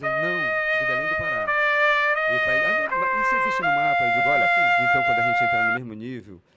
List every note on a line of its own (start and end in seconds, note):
0.02 1.46 D#5
1.46 2.15 D5
2.15 2.87 D#5
2.90 3.61 C5
3.61 5.77 F5